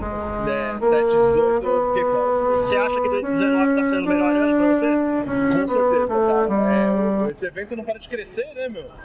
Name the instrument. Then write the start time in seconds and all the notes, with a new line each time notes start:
bassoon
0.00 G#3
0.80 A#3
1.63 B3
3.21 C#4
4.04 D4
5.26 C#4
5.67 B3
6.08 A3
6.48 G3